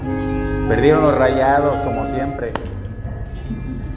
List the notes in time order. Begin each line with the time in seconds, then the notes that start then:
0.00 C4 D#4 G#4 G#5
0.63 F#5
1.19 C#4 F5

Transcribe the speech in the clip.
Perdieron los rayados, como siempre.